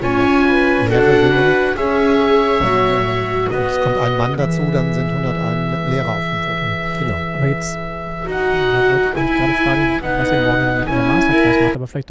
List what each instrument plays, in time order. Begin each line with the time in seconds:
0.00 double bass C#4, viola F4 C#5, oboe G#5
0.48 viola B4
0.88 double bass D4, viola F#4 A4, oboe F#5
1.31 viola B4
1.75 double bass C#4, viola G#4 C#5, oboe E5
2.60 double bass F#3, viola F#4
3.47 double bass B3, viola B4, oboe D#5
4.34 double bass E3, viola G#4, oboe E5
8.25 double bass D#4, viola F#4, oboe F#5
9.15 viola E4, double bass E4, oboe G#5
10.00 double bass B3, viola D#4, oboe F#5
10.86 double bass C#4, viola E4, oboe G#5
11.30 double bass E4, viola A#4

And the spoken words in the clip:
100 Lehrerinnen, dann ähm, und es kommt ein Mann dazu, dann sind 101 Lehrer auf dem Foto. Mhm. Genau. Aber jetzt wollte ich eigentlich gerade fragen, was ihr morgen in, in der Masterclass macht, aber vielleicht